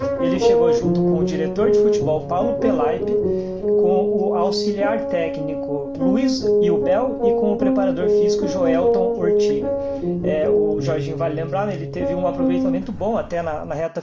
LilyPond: \new Staff \with { instrumentName = "tuba" } { \time 4/4 \tempo 4 = 150 cis'8 c'8 ais4 f4 fis4 | gis4 cis4 cis'8 c'8 ais8 gis8 | fis4 gis2. | cis'2. c'4 |
gis4 cis'4 ais4 c'4 | gis4 cis'8 c'8 ais4 gis4 | cis'4 f8 fis8 gis4 cis4~ | cis2 cis'4 c'4 | }